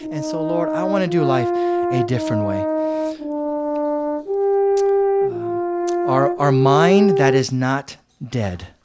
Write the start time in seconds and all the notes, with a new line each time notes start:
0.00 D#4
1.04 F4
2.08 D#4
3.19 D4
4.25 G4
5.30 F4
6.37 G4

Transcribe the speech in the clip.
And so, Lord, I want to do life a different way. Um, our, our mind that is not dead